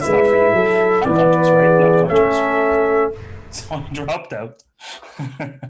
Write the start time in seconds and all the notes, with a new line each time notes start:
0.00 G#3 E4 B4 E5
0.52 F#3 A4
1.04 E3 B3 B4 D5
1.59 G#4
2.08 A3 C#4 A4 E5